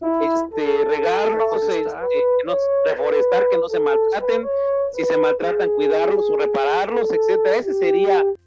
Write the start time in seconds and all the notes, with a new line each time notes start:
0.01 E4
0.51 A4
1.99 B4
2.45 C#5
2.96 B4
3.68 A4
4.19 B4
4.42 C#5
4.93 B4
5.39 G#4
6.90 A4
7.61 G4